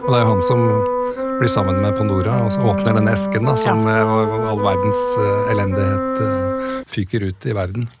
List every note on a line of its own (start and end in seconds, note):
0.00 1.13 B3
1.15 2.28 C4
2.29 3.41 G3
3.41 4.54 A3
4.55 5.68 B3
5.69 6.82 C4